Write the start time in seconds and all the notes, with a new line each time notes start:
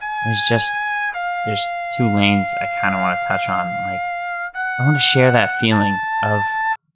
0.00 G#5
1.14 F5
4.53 F#5
5.69 A5